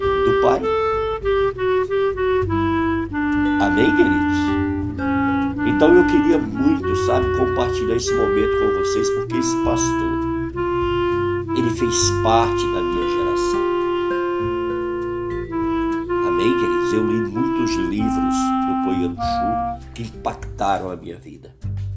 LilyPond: \new Staff \with { instrumentName = "clarinet" } { \time 4/4 \tempo 4 = 97 g'4 a'4 g'8 fis'8 g'8 fis'8 | e'4 d'2. | cis'4 d'4. cis'8 fis'4~ | fis'4 g'2 e'4~ |
e'4 f'4. e'8 f'4~ | f'1~ | f'4 e'4 f'2 | e'4 c'2 ais4 | }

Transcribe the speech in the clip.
do pai. Amém, queridos? Então eu queria muito, sabe, compartilhar esse momento com vocês, porque esse pastor, ele fez parte da minha geração. Amém, queridos? Eu li muitos livros do Poyanchu que impactaram a minha vida.